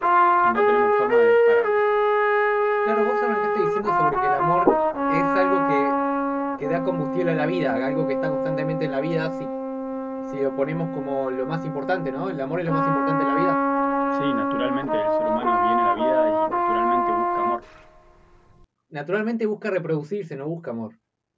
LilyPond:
\new Staff \with { instrumentName = "trombone" } { \time 4/4 \tempo 4 = 109 f'4 gis'4 ais'4 gis'4~ | gis'2. f'8 fis'8 | f'8 dis'8 cis'2. | c'1~ |
c'1~ | c'2. cis'4~ | cis'2. dis'4 | f'4 dis'4 f'2 | }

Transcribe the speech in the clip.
y no tenemos forma de pararlo. Claro, vos arrancaste diciendo sobre que el amor es algo que, que da combustible a la vida, algo que está constantemente en la vida, si, si lo ponemos como lo más importante, ¿no? El amor es lo más importante en la vida. Sí, naturalmente el ser humano viene a la vida y naturalmente busca amor. Naturalmente busca reproducirse, no busca amor.